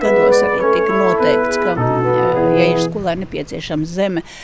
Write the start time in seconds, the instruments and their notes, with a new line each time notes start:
0.00 tuba G#3, trombone B3, horn B4, trumpet E5
0.30 trumpet D5
0.59 tuba A3, trombone C#4, trumpet C#5
0.87 trombone E4, horn A4
1.18 tuba B3, trumpet B4
1.46 horn G#4
1.76 tuba B2, trombone D#4, horn F#4, trumpet A4
2.03 trombone B3
2.34 tuba E3, horn E4, trumpet G#4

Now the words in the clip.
gados arī tika noteikts, ka, eh, ja ir skolai nepieciešama zeme,